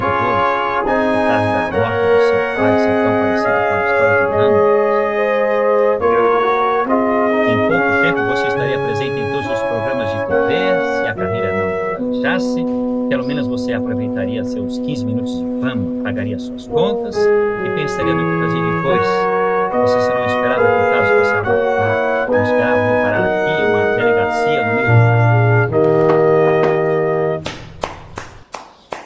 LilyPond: <<
  \new Staff \with { instrumentName = "trumpet" } { \time 4/4 \tempo 4 = 70 cis''4 gis''4 fis''2 | f''4 dis''2 cis''4 | dis''4 f''8 fis''8 gis''2 | fis''4 e''4 dis''2~ |
dis''1~ | dis''4 cis''2 dis''4 | f''4 fis''4 gis''4 fis''4 | f''2 dis''2 | }
  \new Staff \with { instrumentName = "horn" } { \time 4/4 gis'2 cis''4 dis''4~ | dis''8 cis''4. c''4 ais'4 | gis'2. cis''4~ | cis''4 ais'4 b'2~ |
b'1~ | b'2 ais'4 b'4~ | b'4 cis''4 b'4 ais'4~ | ais'4. gis'8 g'2 | }
  \new Staff \with { instrumentName = "trombone" } { \time 4/4 f'4 dis'4 ais'4 gis'4~ | gis'2. f'8 fis'8 | f'8 dis'8 cis'2 e'4 | cis'4 fis'2.~ |
fis'1 | gis'2 fis'2 | gis'4 fis'8 e'8 dis'2~ | dis'4 d'4 ais2 | }
  \new Staff \with { instrumentName = "tuba" } { \time 4/4 cis'4 c'4 ais4 c'4 | cis'4 gis2 ais4 | c'4 cis'4 cis4 cis'4 | ais4 fis4 b2~ |
b2.~ b8 ais8 | gis8 fis8 e4 fis4 b4 | ais8 gis8 ais4 b4 fis8 gis8 | ais4 ais,4 dis2 | }
>>